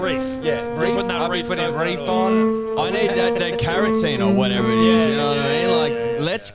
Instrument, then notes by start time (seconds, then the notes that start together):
double bass
0.00 C4
0.42 A#3
2.08 A3
2.91 A#3
3.75 A3
4.16 G3
4.59 A3
5.41 A#3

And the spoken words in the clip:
reef. Yeah, You're reef. putting that I'd be reef putting coconut reef oil on. there. I need that, that carotene or whatever it is. Yeah, you know what I mean? yeah, like, yeah, yeah, let's yeah.